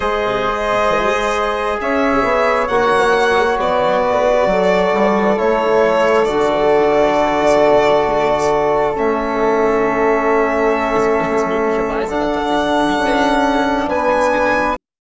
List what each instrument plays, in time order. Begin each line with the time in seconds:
0.00 bassoon G#3, trombone G#4, flute C5, violin D#5
1.80 bassoon C#4, flute C#5, violin E5
2.23 bassoon B3
2.67 bassoon A#3, trombone F#4, violin F#5
3.57 bassoon B3, violin D5
4.02 flute B4
4.46 bassoon F#3, flute A4
4.92 bassoon G3
5.36 bassoon A3, trombone E4, violin C#5
6.25 bassoon D3, trombone F#4, violin D5
8.93 bassoon A3, trombone C#4, violin E5
12.08 trombone D4, bassoon D4, violin F#5
12.96 bassoon C#4
13.87 bassoon B3, flute B4, violin G#5